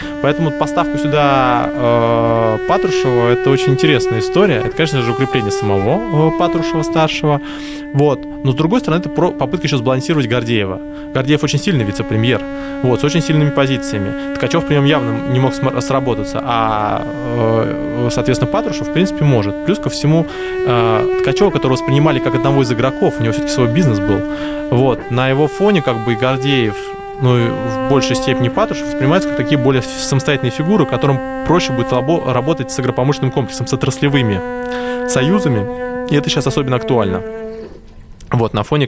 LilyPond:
\new Staff \with { instrumentName = "cello" } { \time 4/4 \tempo 4 = 51 d'2 fis'2 | g'4 e'4 d'2~ | d'2 cis'2~ | cis'2~ cis'16 d'4.~ d'16~ |
d'4~ d'16 fis'4 e'4 d'8.~ | d'4~ d'16 g'2 c'8.~ | c'16 d'4 c'2~ c'8.~ | c'4 b2 a4 | }